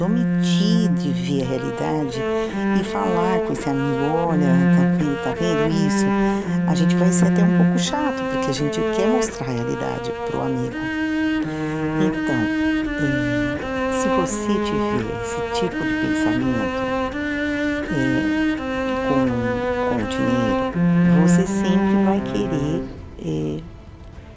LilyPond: \new Staff \with { instrumentName = "cello" } { \time 4/4 \tempo 4 = 84 f2 ais4 a8 g8 | a4 ais4 f4 ais8 a8 | g4 f2 c'4 | a4 ais2 dis'4 |
dis4 dis'4 d'4 c'4 | gis4 ais4 dis'4 c'4 | d'4 dis'4 c'4 b4 | c'4 f4 g4 c4 | }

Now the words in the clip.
omitir de ver a realidade e falar com esse amigo: olha, tá, tá vendo isso? A gente vai ser até um pouco chato, porque a gente quer mostrar a realidade para o amigo. Então, é, se você tiver esse tipo de pensamento é, com, com o dinheiro, você sempre vai querer é,